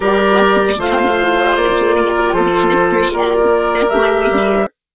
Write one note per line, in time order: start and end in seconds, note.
0.00 0.77 G3
0.00 0.75 G4
0.00 0.74 A#4
0.00 0.81 D5
0.77 1.55 A3
0.77 3.89 F4
0.77 1.96 C5
0.77 1.56 F5
1.56 2.32 A#3
1.56 2.33 D5
1.96 2.34 A#4
2.32 3.10 F3
2.32 3.12 A4
2.32 3.11 C5
3.12 3.90 A#3
3.12 4.67 A#4
3.12 3.89 D5
3.89 4.29 A3
3.89 4.67 G4
3.89 4.67 E5
4.30 4.67 G3